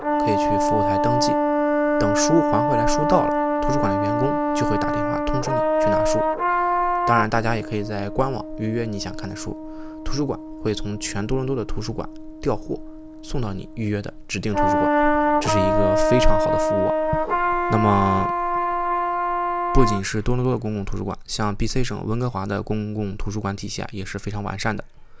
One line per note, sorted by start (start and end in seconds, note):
0.00 5.45 D4
5.47 6.38 D#4
6.38 7.26 F4
7.26 14.52 D#4
14.52 15.43 D4
15.46 17.28 D#4
17.30 20.02 F4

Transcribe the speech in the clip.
可以去服务台登记，等书还回来，书到了，图书馆的员工就会打电话通知你去拿书。当然，大家也可以在官网预约你想看的书，图书馆会从全多伦多的图书馆调货送到你预约的指定图书馆，这是一个非常好的服务。那么，不仅是多伦多的公共图书馆，像 B.C 省温哥华的公共图书馆体系啊也是非常完善的，